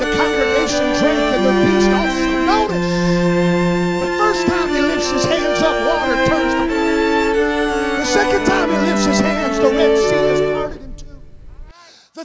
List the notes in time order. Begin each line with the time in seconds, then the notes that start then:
0.00 D4 A4 D5 F#5
0.36 C4
0.68 B3 D4 G5
1.00 A3
1.34 G3 F4
2.00 C4 E4 C5
2.67 F3 F4 A5
4.04 F4
4.35 E4
4.68 D4 D5
5.03 C4
5.36 A#3 G5
6.00 C4 E4 C5
6.35 A#4
6.68 C#4 A4 A5
7.33 D4 F#5
7.69 C#4
8.02 B3 B4
8.38 A3
8.67 G3 E5
9.35 A3 C#4 A4
9.71 D5
10.01 D3 F#4